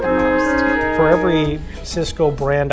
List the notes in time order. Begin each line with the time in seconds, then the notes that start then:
0.00 C4 D#4 G#4 C5
0.44 C#4
0.74 D#4 A#4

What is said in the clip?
the most. For every Sysco brand